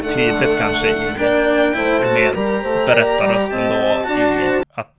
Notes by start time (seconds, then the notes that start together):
0.00 D3 A3 A4 F#5
1.17 A#3 D4 D5 G5
1.73 A3 E4 C5
2.04 F#4 A5
2.34 G3 G4 A#4 A#5
2.62 A3 C5
2.90 A#3 D5
3.20 G3
3.49 C4 D#5 A5
4.03 D4 F#4 D5
4.38 C5